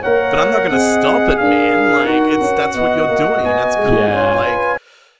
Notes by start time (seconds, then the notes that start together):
0.00 A#3 A#4 C#5 F#5
0.70 C4 G#4 D#5
1.37 D4 A#4 F5
2.04 D#4 F#4 F#5
2.40 C#4
2.74 B3 D#5
3.08 A#3
3.43 B3 G#5
3.76 G#3
4.11 C#4 F4 C#5
4.44 B4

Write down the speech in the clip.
But I'm not going to stop it, man. Like, it's that's what you're doing. That's cool. Yeah. Like,